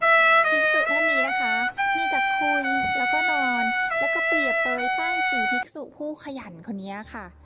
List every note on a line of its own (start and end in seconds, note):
0.01 0.44 E5
0.44 0.86 D#5
0.86 1.27 E5
1.27 1.71 F#5
1.77 2.63 G5
2.63 3.90 F#5
3.90 4.77 E5
4.78 5.63 F#5